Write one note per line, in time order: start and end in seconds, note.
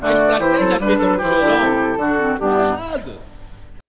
0.00 0.39 D3
0.00 0.39 A3
0.00 0.39 F#4
0.00 0.40 D5
0.39 0.59 E3
0.39 0.79 E4
0.39 0.59 G4
0.39 0.80 C5
0.59 0.79 F#3
0.59 0.79 A4
0.79 0.99 G3
0.79 1.20 D4
0.79 0.98 B4
0.79 1.21 B4
0.98 1.21 F#3
0.98 1.17 A4
1.17 1.40 E3
1.17 1.98 E4
1.17 1.97 G4
1.17 1.39 C5
1.39 1.59 D3
1.39 1.59 D5
1.59 1.96 C3
1.59 2.38 A4
1.96 2.36 D3
1.96 2.18 D4
1.96 2.39 F#4
2.18 2.38 C4
2.38 2.80 G2
2.38 2.81 B3
2.38 2.79 D4
2.38 2.78 G4